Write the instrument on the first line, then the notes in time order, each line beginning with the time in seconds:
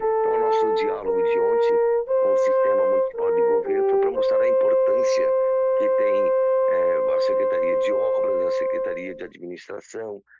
horn
0.00 A4
1.03 A#4
2.07 C5
3.13 A#4
3.64 G4
4.14 C5